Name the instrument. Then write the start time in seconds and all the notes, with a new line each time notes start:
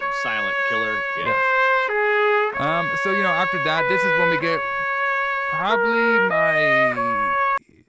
trumpet
0.00 C#5
1.25 C5
1.88 G#4
2.53 C#5
3.76 B4
4.40 C#5
5.69 A#4
6.30 D#5
6.95 C#5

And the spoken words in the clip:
silent killer. Yeah. Yes. Um. So you know, after that, this is when we get probably my.